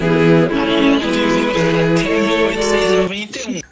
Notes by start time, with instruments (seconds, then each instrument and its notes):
0.00 cello E3, viola B3, violin E4 G#4
0.49 cello A3, viola C#4, violin C#4 E4
1.00 cello G#3, viola B3, violin E4 B4
1.53 cello E3, viola E4, violin G#4
2.03 cello A3, violin A4 C#5
2.55 cello G#3, viola F#4, violin D5
2.84 cello F#3